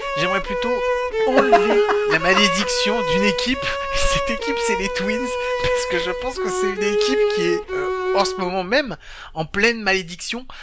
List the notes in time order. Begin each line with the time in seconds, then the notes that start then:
0.00 C#5
0.45 B4
1.11 A4
1.30 G#4
2.18 C#5
2.60 B4
3.52 C#5
4.39 A#4
4.81 B4
6.35 F#4
6.76 G#4
7.68 F#4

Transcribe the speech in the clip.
j'aimerais plutôt enlever la malédiction d'une équipe. Et cette équipe c'est les Twins parce que je pense que c'est une équipe qui est euh, en ce moment même en pleine malédiction